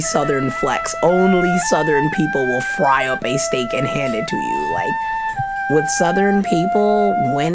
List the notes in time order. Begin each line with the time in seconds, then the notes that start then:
0.01 E5
1.08 F5
1.61 A5
2.13 G5
3.21 E5
4.27 A5
5.35 G5
6.42 F5